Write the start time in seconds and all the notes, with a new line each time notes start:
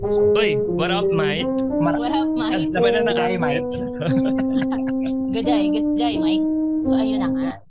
0.02 G#3
0.67 F3
0.99 G3
1.38 C4
1.70 D4
2.04 D#4
2.76 A#3
3.39 B3
4.07 C4
5.44 D4
6.15 D#4
6.84 C4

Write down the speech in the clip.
Oh, so, Uy, what up, mate? Mar- What up, Mike? Laman na ng Good day, mate. Good day, good day, Mike. So, ayun na nga.